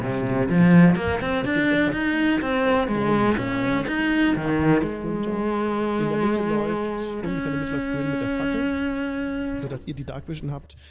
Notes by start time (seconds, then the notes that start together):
0.00 C3
0.49 F3
0.95 A#3
1.20 C4
1.44 D4
1.92 D#4
2.41 C4
2.87 G#3
3.37 C#4
3.87 D#4
4.35 D#3
4.81 G#3
7.24 C#4